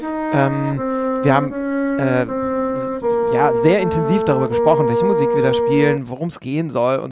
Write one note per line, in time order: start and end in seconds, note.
0.00 0.75 D#4
0.76 1.49 C4
1.49 2.24 C#4
2.27 3.01 C4
3.01 3.76 A#3
3.77 4.49 A3
4.49 5.98 A#3